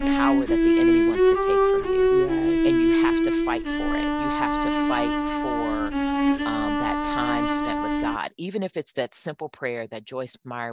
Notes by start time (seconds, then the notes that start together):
0.00 C#4
0.48 E4
1.15 F#4
1.34 G4
1.84 F#4
2.28 E4
3.64 D4
5.91 C#4
6.37 D4